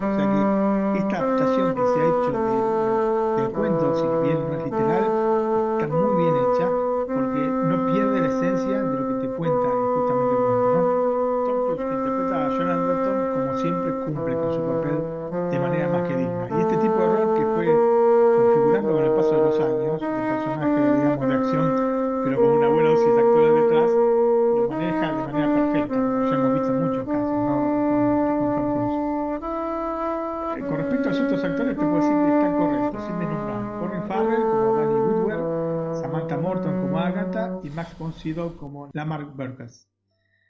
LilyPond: \new Staff \with { instrumentName = "bassoon" } { \time 4/4 \tempo 4 = 51 g4 c'8 b8 a4 e4 | a4 b4 c'2 | b2 c'2 | e4 f4 a4 ais4 |
dis4 dis'8 d'8 c'4 ais4~ | ais4 dis'8 d'8 c'4 d'4~ | d'4 e'4 cis'4 d'4 | gis4 a4 e4 fis4 | }